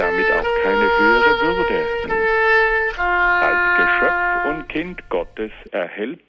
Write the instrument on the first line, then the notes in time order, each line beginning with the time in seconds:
oboe
0.00 A4
0.42 A#4
2.08 A4
2.97 F4